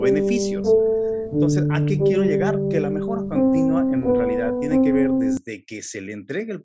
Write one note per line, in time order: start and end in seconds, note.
0.00 0.64 G3
0.64 1.31 A3
1.31 1.99 D3
1.99 3.33 G3
3.34 4.01 C4
4.04 4.70 B3
4.70 5.37 C4